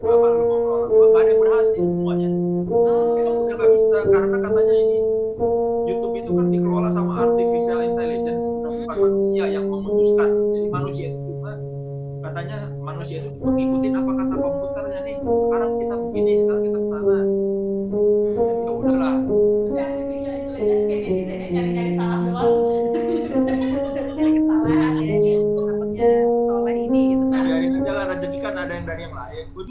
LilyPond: \new Staff \with { instrumentName = "tuba" } { \time 4/4 \tempo 4 = 67 ais4 a4 f4 ais4 | a8 g8 a4 ais4 f4 | ais2 g4 gis4 | cis2. c'4 |
cis'4 ais4 gis4 g4 | gis8 ais8 c'8 gis8 cis'4 gis8 fis8 | f4 ais4 c'8 cis'8 dis'8 dis8 | gis4 ais4 c'4 cis'4 | }